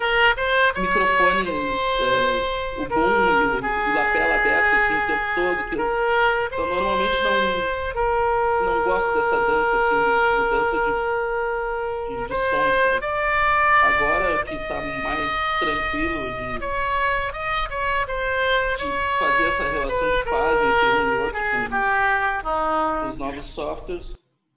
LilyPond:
\new Staff \with { instrumentName = "oboe" } { \time 4/4 \tempo 4 = 83 ais'8 c''8 cis''4 c''2 | ais'4 gis'2. | ais'4 c''2 ais'4~ | ais'1~ |
ais'4 c''4 d''2 | dis''2. cis''4 | dis''8 cis''8 c''4 cis''4. b'8 | ais'4. gis'8 g'4 dis'4 | }